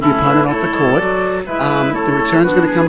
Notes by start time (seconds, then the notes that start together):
0.00 A2 C#4 E4 A4
0.24 D4 B4
0.47 A3 E4 A4 C#5
0.71 G#3
0.92 F#4 D5
1.01 F#3
1.46 G#3 E4 B4 E5
1.94 A3 A4 C#5
2.41 B3 D4 F#4 B4
2.65 G#4